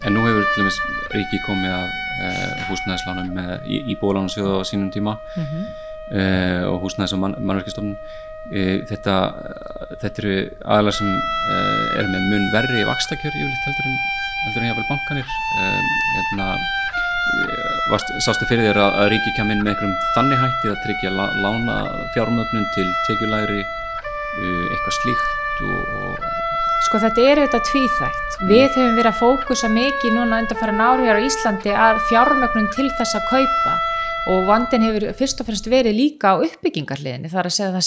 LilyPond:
\new Staff \with { instrumentName = "oboe" } { \time 4/4 \tempo 4 = 55 d''4 fis''2 dis''4~ | dis''1~ | dis''2 e''4 fis''4 | g''2 a''4 g''8 f''8 |
e''8 fis''8 g''4 e''4 fis''4 | e''2 d''2 | e''4 d''4 e''4 cis''4 | a'4 d''4 e''2 | }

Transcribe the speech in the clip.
En nú hefur til dæmis ríki komið að uh, húsnæðislánum með í, í bólánarsjóðu á sínum tíma Mhm. uh, og húsnæðis og man, mannverkistofnun uh, þetta, þetta eru aðalega sem eru með mun verri vakstakjör yfirleitt heldur en heldur en jáfnvel bankanir uh, hérna varst, sástu fyrir þér að, ríki kem inn með einhverjum þannig hætti að tryggja lá- lána fjármögnun til tekjulægri uh, eitthvað slíkt og, og Sko þetta er auðvitað tvíþægt. Við höfum verið að fókusa mikið núna undan fyrir nári hér á Íslandi að fjármögnun til þess að kaupa og vandin hefur fyrst og fremst verið líka á uppbyggingarliðinni þar að segja að það